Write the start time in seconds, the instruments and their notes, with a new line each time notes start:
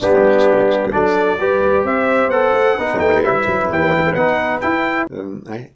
0.00 tuba G3, trombone B3, horn D4, trumpet G4
0.91 tuba F#3, trombone D4, horn A4, trumpet D5
1.39 tuba G3, trombone G4, horn B4
1.84 tuba C4, horn C5, trumpet E5
2.28 tuba B3, trombone A4, trumpet F#5
2.52 tuba A3
2.76 tuba B3, trombone D#4, horn B4
2.99 tuba A3, trumpet G5
3.22 tuba G3, trombone E4, trumpet E5
3.46 tuba F#3
3.69 tuba E3, trumpet G5
4.14 tuba B3, trombone D#4, trumpet F#5
4.60 trombone E4, tuba E4, trumpet G5